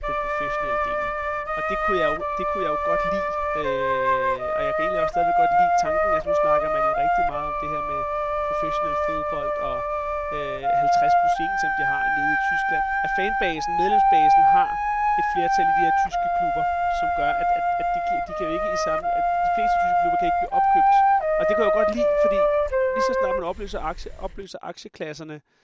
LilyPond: \new Staff \with { instrumentName = "flute" } { \time 4/4 \tempo 4 = 82 d''2 dis''4 d''4~ | d''4 c''4 dis''4 f''4 | dis''8 d''8 dis''8 f''8 d''2~ | d''2~ d''8 f''4 g''8~ |
g''2~ g''8 gis''8 g''4 | gis''4 g''4 f''2~ | f''4 dis''4 f''2 | g''4 dis''4 d''4 c''4 | }